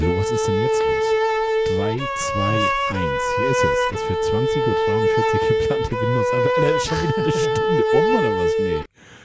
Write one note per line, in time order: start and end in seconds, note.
0.00 1.97 A4
1.99 2.94 C#5
2.94 3.92 B4
3.93 5.89 A4
5.92 6.86 B4
6.86 8.83 A4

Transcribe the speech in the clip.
Hallo, was ist denn jetzt los? 3, 2, 1. Hier ist es. Das für 20.43 Uhr geplante Windows. Aber Alter, ist schon wieder eine Stunde um oder was? Nee.